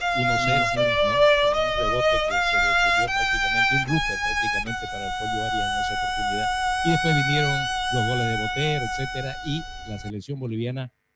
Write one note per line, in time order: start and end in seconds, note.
0.00 0.76 F5
0.76 1.53 D5
1.53 2.30 D#5
2.30 3.07 F5
3.07 3.85 G5
3.87 4.65 G#5
4.66 10.10 F#5